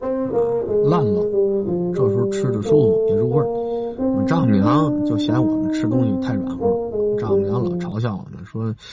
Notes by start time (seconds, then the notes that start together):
0.01 C4
0.32 A#3
0.67 G#3
1.32 G3
1.66 F3
1.95 G3
2.65 A3
3.30 A#3
3.98 C4
4.61 D4
5.28 D#4
5.90 C4
6.60 A#3
6.91 G#3
7.27 G3
7.60 F3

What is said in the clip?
啊烂了，这时候吃着舒服也入味儿。我丈母娘就嫌我们吃东西太软和，丈母娘老嘲笑我们说